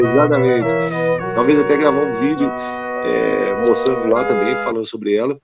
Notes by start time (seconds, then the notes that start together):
0.00 B2 F#4 B4 D#5
0.31 B3 C#5 E5
0.45 D#5 F#5
0.60 E3 A#3 C#5 E5
0.90 B3 B4 D#5
1.18 F#3 F#4 A#4 C#5
2.36 B3 B4 D#5
3.57 A#3
4.14 G#3 G#4 F5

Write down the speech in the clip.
exatamente. Talvez até gravar um vídeo é, mostrando lá também, falando sobre ela.